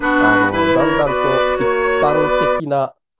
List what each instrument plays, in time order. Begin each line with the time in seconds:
0.00 bassoon B3, clarinet D4, oboe F#4, flute B4
0.51 bassoon E3, clarinet E4, oboe B4
0.77 oboe A#4, flute C#5
1.04 bassoon B3, clarinet F#4, oboe B4, flute D5
1.56 bassoon A#3, flute C#5, oboe C#5
2.06 bassoon B3, oboe B4, flute D5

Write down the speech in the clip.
あの、だんだんと一般的な